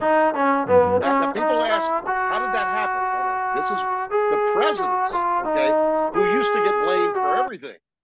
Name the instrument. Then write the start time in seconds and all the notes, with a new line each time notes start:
trombone
0.00 D#4
0.34 C#4
0.67 B3
1.01 C#4
1.36 D#4
1.69 E4
2.06 F#4
4.10 G#4
4.77 F#4
5.12 F4
5.44 D#4
6.14 G#4
7.14 F#4